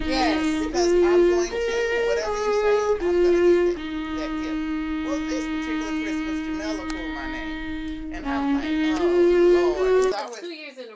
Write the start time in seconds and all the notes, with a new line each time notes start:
0.00 D#4
0.73 F4
1.50 A#4
2.23 G#4
3.00 F4
3.76 D#4
8.23 C#4
8.63 D#4
8.99 F4
9.75 F#4